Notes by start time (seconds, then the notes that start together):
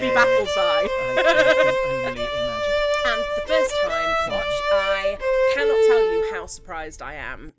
0.00 C5
0.45 D5
0.86 C5
2.16 D5
3.47 C5
3.69 D5
3.89 E5
4.29 D5
5.20 C5
5.58 A4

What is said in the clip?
be baffled by. I, I can only imagine. And the first time watch, I cannot tell you how surprised I am